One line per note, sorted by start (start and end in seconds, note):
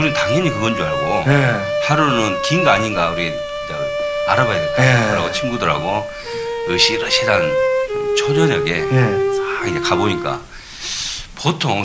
0.00 0.42 D5
0.42 1.25 C#5
1.25 2.07 D5
2.07 2.89 C#5
2.89 6.23 D5
6.24 7.07 A#4
7.07 7.87 C5
7.87 8.70 G#4
8.75 9.58 G4
9.58 10.42 F4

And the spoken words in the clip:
우리는 당연히 그건 줄 알고 예. 하루는 긴거 아닌가 우리 알아봐야 예. 될거라고 친구들하고 으실으실한 초저녁에 예. 싹 이제 가보니까 보통